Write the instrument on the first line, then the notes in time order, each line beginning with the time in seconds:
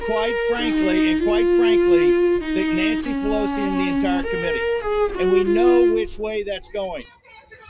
viola
0.00 A#4
0.59 D#4
1.20 F4
2.41 D#4
3.04 C#4
4.23 A#4
4.81 G#4
5.15 F#4
5.45 F4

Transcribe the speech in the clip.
quite frankly, and quite frankly, the Nancy Pelosi and the entire committee. And we know which way that's going.